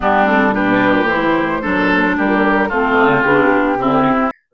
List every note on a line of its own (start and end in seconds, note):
0.00 1.05 G3
0.00 0.24 B3
0.00 0.54 D4
0.00 0.28 G4
0.24 0.51 C4
0.24 0.54 A4
0.52 1.06 D4
0.52 1.62 G4
0.52 1.08 B4
1.05 1.59 E3
1.05 1.62 E4
1.05 2.16 C5
1.62 2.17 F#3
1.62 2.70 D4
1.62 2.16 A4
2.17 2.70 G3
2.17 2.69 G4
2.17 2.70 A#4
2.69 3.24 A3
2.69 3.24 C4
2.69 3.77 F4
2.69 3.22 A4
3.22 3.77 B3
3.22 3.78 D4
3.22 4.30 G4
3.77 4.31 C4
3.77 4.31 E4